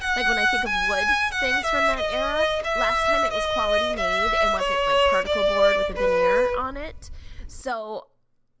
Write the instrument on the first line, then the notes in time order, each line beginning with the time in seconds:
violin
0.00 F#5
0.65 G#5
1.31 F#5
1.63 E5
1.96 D#5
2.64 E5
3.30 D#5
3.96 E5
4.58 C#5
5.26 D5
5.96 B4